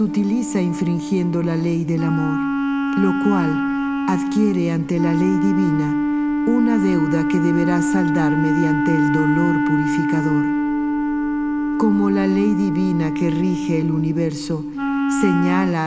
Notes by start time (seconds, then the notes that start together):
0.00 D4
1.95 C#4
4.93 D4
14.74 C#4